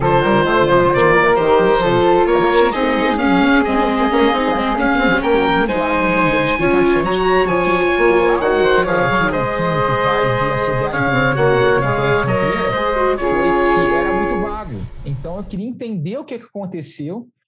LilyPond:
<<
  \new Staff \with { instrumentName = "oboe" } { \time 4/4 \tempo 4 = 132 c''2 d''4 c''4~ | c''4 cis''4 dis''4 f''4 | dis''2~ dis''8 f''4 g''8~ | g''8 gis''2. ais''8~ |
ais''8 gis''2 fis''4 f''8~ | f''8 dis''2.~ dis''8 | f''4 fis''4 f''4 dis''4~ | dis''4 cis''2. | }
  \new Staff \with { instrumentName = "flute" } { \time 4/4 a'8 ais'8 c''4. ais'4. | a'4 ais'4 gis'2~ | gis'2.~ gis'8 ais'8~ | ais'8 c''2 cis''4.~ |
cis''2. c''8 cis''8~ | cis''8 c''2.~ c''8 | cis''1 | c''4 gis'2. | }
  \new Staff \with { instrumentName = "viola" } { \time 4/4 f'2. g'4 | f'2 dis'4 cis'4 | c'4 cis'8 dis'8 c'8 cis'4.~ | cis'8 dis'2 f'4 fis'8~ |
fis'8 f'2 fis'4 gis'8~ | gis'1~ | gis'4 fis'4 gis'4 ais'4 | gis'8 fis'8 f'2. | }
  \new Staff \with { instrumentName = "bassoon" } { \time 4/4 f8 g8 a8 f8 ais4 dis4 | f4 ais4 c'4 cis'4 | gis4 ais8 c'8 gis8 cis'8 c'8 ais8~ | ais8 gis2 cis'4 fis8~ |
fis8 f4 ais4 dis4 f8 | fis8 gis2.~ gis8 | cis'8 c'8 ais4 gis4 fis4 | gis4 cis2. | }
>>